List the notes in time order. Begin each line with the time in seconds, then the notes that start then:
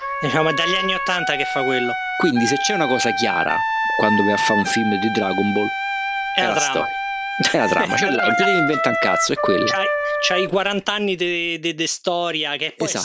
0.00 C#5
1.15 F#5
2.35 G5
3.48 A5
4.64 G5
7.57 A5
7.88 G5
8.17 F5
8.72 E5
9.36 D5